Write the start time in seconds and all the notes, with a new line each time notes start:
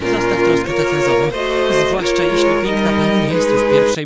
0.00 A#2 C#4 F4 A#4
0.64 A#3 F4 A#4 C#5
1.30 A3 F#4 C5 D#5
1.99 A#3 F4 A#4 C#5
2.29 G#3
2.64 G3 D#4 D#5
3.29 G#3 G#4 B4